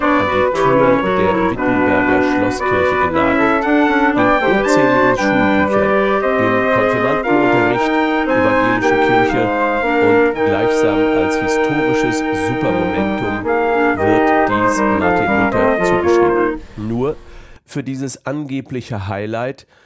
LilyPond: <<
  \new Staff \with { instrumentName = "trumpet" } { \time 4/4 \tempo 4 = 116 d''4 cis''2 b'4~ | b'4 d''4 e''4 fis''4 | g''4 a''4 g''4 d''4 | dis''2 f''4 g''4 |
gis''4 g''4 f''2 | g''1~ | g''2 f''4 dis''4 | c''4 f''4 dis''4 cis''8 c''8 | }
  \new Staff \with { instrumentName = "flute" } { \time 4/4 cis''8 b'4. ais'4 fis'4~ | fis'4 b'4. a'4. | d''8 c''16 b'16 c''4 b'2 | c''2 ais'2 |
c''4 g'4 c''4 ais'4~ | ais'1~ | ais'2 gis'4 g'4 | c''8 ais'8 a'8 ais'8 c''8 a'8 f'4 | }
  \new Staff \with { instrumentName = "clarinet" } { \time 4/4 d'8 fis'8 g'8 cis'8 fis'8 e'8 d'4~ | d'4 fis'4 e'4 d'4~ | d'8 g'4 fis'8 d'4 g'4~ | g'4 gis'4 f'4 dis'4~ |
dis'2. d'4 | dis'1~ | dis'2~ dis'8 d'8 dis'4~ | dis'4. cis'8 c'8 f'4 dis'8 | }
  \new Staff \with { instrumentName = "bassoon" } { \time 4/4 b4 e4 fis4 b,4~ | b,4 b4 cis'4 d'8 cis'8 | b8 a16 g16 d'4 g2 | c'2 d'4 dis'4 |
c'4 ais4 gis4 ais4 | dis1~ | dis8 f8 g8 gis8 ais4 dis4 | gis8 g8 f8 g8 a8 f8 ais4 | }
>>